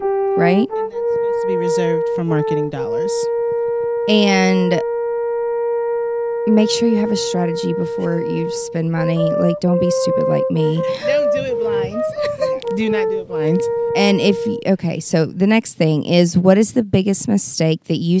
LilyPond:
\new Staff \with { instrumentName = "horn" } { \time 4/4 \tempo 4 = 131 g'4. a'8 ais'2~ | ais'4 a'4 ais'2~ | ais'1~ | ais'1~ |
ais'2.~ ais'8 c''8 | d''4 c''2 ais'8 c''8 | d''4 ais'4 dis''8 d''8 c''8 ais'8 | a'4 ais'2. | }